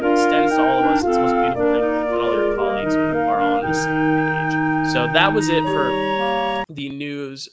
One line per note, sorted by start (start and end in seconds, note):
0.00 0.49 D4
0.00 0.51 F4
0.00 1.03 A#4
0.00 0.49 F5
0.49 1.00 D#4
0.49 0.76 D#4
0.49 1.01 G5
0.78 1.03 D4
1.02 1.56 C4
1.02 1.53 F4
1.02 1.54 A4
1.02 1.54 F5
1.54 2.31 A#3
1.54 1.78 D4
1.54 5.64 A#4
1.54 2.57 D5
1.78 2.04 D#4
2.09 2.55 F4
2.31 2.56 G#3
2.55 2.81 G3
2.55 2.81 A#3
2.55 3.12 D#5
2.82 3.08 D#3
2.82 3.33 D#4
3.10 3.62 A#3
3.10 3.61 F5
3.36 3.59 D4
3.59 5.66 D#3
3.59 6.16 D#4
3.59 5.39 G5
5.39 6.64 A#5
5.64 6.64 G3
5.64 6.64 C#5
6.16 6.64 A#3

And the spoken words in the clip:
It extends to all of us. It's the most beautiful thing when all your colleagues are on the same page." So that was it for the news.